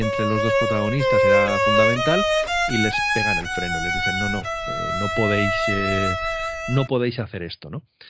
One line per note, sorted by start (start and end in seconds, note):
0.01 0.98 C#5
0.98 1.47 C5
1.47 1.96 C#5
1.96 2.45 D#5
2.47 2.70 F5
2.70 2.92 F#5
2.92 3.41 G#5
3.44 4.43 F#5
4.44 6.88 E5